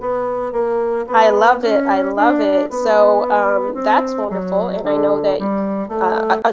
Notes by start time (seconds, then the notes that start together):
0.00 B3
0.52 A#3
1.06 B3
1.61 C#4
2.16 D4
2.70 B3
3.74 C4
4.30 F#3
4.82 D3
5.39 G3
5.88 A3